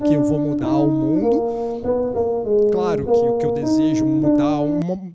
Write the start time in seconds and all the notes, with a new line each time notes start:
0.00 D4
0.62 D#4
1.21 A#3
1.84 B3
2.14 A#3
2.44 G#3
3.06 A#3
3.61 D#4
4.22 D4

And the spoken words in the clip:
que eu vou mudar o mundo, claro que o que eu desejo mudar, uma-